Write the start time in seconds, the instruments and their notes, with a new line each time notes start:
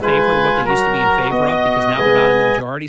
0.00 tuba G#3, trombone F4, oboe B4, clarinet G#5
0.64 tuba F#3, trombone F#4, oboe A#4, clarinet A#5
1.30 tuba B3, clarinet D#5, oboe D#5
1.96 tuba G#3, trombone B3, clarinet G#5